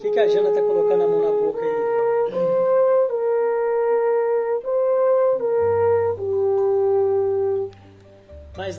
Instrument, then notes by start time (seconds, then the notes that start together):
horn
0.00 G#4
1.53 A#4
2.32 C5
3.09 A#4
4.64 C5
5.40 A#4
6.17 G4